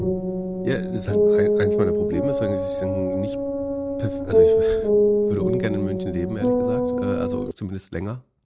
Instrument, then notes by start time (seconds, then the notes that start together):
tuba
0.00 F#3
1.09 G#3
2.12 C#4
4.30 A3
4.83 G#3
5.39 F#3
6.40 B3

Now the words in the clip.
Ja, das ist halt ein, eins meiner Probleme. Sie sind nicht, also ich würde ungern in München leben, ehrlich gesagt. Äh, also zumindest länger.